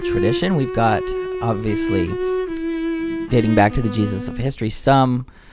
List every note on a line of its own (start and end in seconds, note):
0.00 0.41 F4
0.43 1.65 F#4
1.68 2.06 E4
2.06 2.46 F#4
2.46 3.28 E4
3.30 3.68 D#4
3.68 4.50 B3